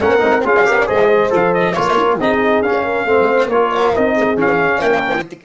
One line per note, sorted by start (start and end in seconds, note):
0.00 0.22 A#3
0.00 0.18 C#4
0.00 0.45 A#4
0.00 0.44 F#5
0.18 0.43 C4
0.18 0.40 D#4
0.43 0.87 C#4
0.43 0.65 F4
0.43 0.66 G#4
0.43 0.88 F5
0.65 0.87 G4
0.65 0.86 A#4
0.86 1.31 G#3
0.86 1.30 G#4
0.86 1.73 C5
0.86 1.32 D#5
1.30 1.75 F3
1.30 1.73 A4
1.30 1.54 F5
1.54 1.74 D#5
1.74 2.19 A#3
1.74 2.19 F4
1.74 2.18 A#4
1.74 2.18 C#5
2.18 2.62 C4
2.18 2.64 D#4
2.18 2.84 G#4
2.18 2.62 D#5
2.62 3.05 C#4
2.62 3.06 C#4
2.62 3.49 F5
2.84 3.06 A#4
3.05 3.49 A3
3.05 3.50 C4
3.05 3.50 C5
3.49 3.92 A#3
3.49 3.94 F4
3.49 4.13 A#4
3.49 3.93 C#5
3.94 4.39 C4
3.94 4.36 D#4
3.94 4.38 D#5
4.13 4.79 G#4
4.36 5.22 C#4
4.36 4.82 C#4
4.36 4.81 F5
4.80 5.22 A#3
4.80 5.22 A#4
4.80 5.22 G5